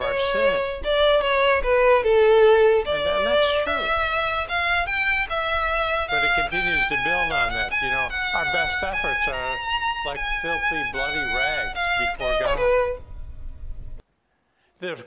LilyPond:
\new Staff \with { instrumentName = "violin" } { \time 4/4 \tempo 4 = 148 cis''2 d''4 cis''4 | b'4 a'2 d''4~ | d''4 e''2 f''4 | g''4 e''2 f''4 |
g''4 gis''4 f''8 fis''8 gis''4 | fis''2 gis''4 ais''4~ | ais''4 gis''2 fis''4~ | fis''4 f''4 dis''8. cis''16 b'4 | }